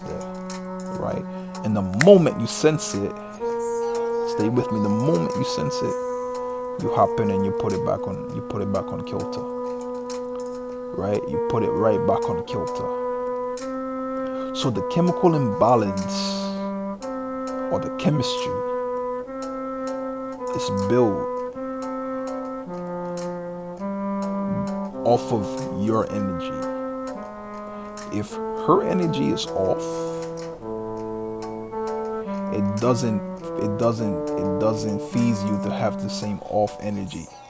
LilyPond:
\new Staff \with { instrumentName = "bassoon" } { \time 4/4 \tempo 4 = 53 fis2 gis4 ais4 | b2 ais4 b4~ | b2 ais4 b4 | c'4 b4 g4 c'4 |
b4 c'4 b4 c'4 | f4 g4 c4 c'4 | gis4 a4 e4 a,4 | a8 g8 fis8 e8 d4 g4 | }